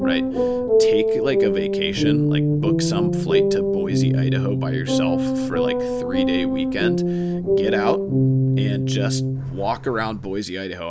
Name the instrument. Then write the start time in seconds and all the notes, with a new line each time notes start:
tuba
0.00 C4
0.35 B3
0.67 A3
1.31 G3
1.96 D3
2.61 E3
2.93 F3
3.28 G3
3.89 C3
4.87 C4
5.52 B3
6.12 C4
6.79 F3
7.45 G3
8.08 C3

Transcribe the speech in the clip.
right? take like a vacation, like book some flight to Boise, Idaho by yourself for like 3-day weekend. Get out and just walk around Boise, Idaho.